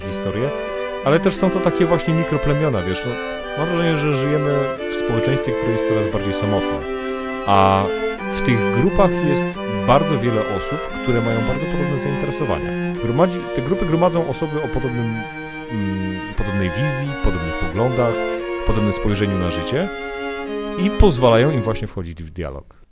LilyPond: <<
  \new Staff \with { instrumentName = "violin" } { \time 4/4 \tempo 4 = 88 d''2 e''2 | fis''4 g''4 e''4 d''4 | c''4 d''4 e''4. f''8 | g''4 a''4 d''4 e''4 |
f''4 gis''2 d''4~ | d''4 g''2 ais''4 | gis''4 fis''4 f''4 cis''4 | dis''4 f''4 dis''4 cis''4 | }
  \new Staff \with { instrumentName = "violin" } { \time 4/4 b'2 g'4 c''4 | d''2 c''4 a'4~ | a'4 g'2 a'4 | b'4 c''4 b'4 c''4~ |
c''2. ais'4~ | ais'1 | c''4 cis''4 c''4 ais'4 | gis'1 | }
  \new Staff \with { instrumentName = "viola" } { \time 4/4 g'2 e'4 a'4~ | a'4 g'2 f'4 | e'4 d'4 c'2 | g'4 f'4 g'2 |
c'4 f'2.~ | f'4 dis'2.~ | dis'4 cis'8 dis'8 f'2 | dis'4 cis'4. c'8 f'4 | }
  \new Staff \with { instrumentName = "cello" } { \time 4/4 g8 a8 b8 g8 c'8 b8 c'8 a8 | d'8 c'8 b4 c'4 d'4 | a4 b4 c'4 a4 | g4 f4 g4 c'8 ais8 |
gis8 g8 f8 g8 gis8 f8 ais4 | ais,4 dis2 dis'4 | f'4 ais4 a4 ais4 | c'4 cis'4 gis4 cis4 | }
>>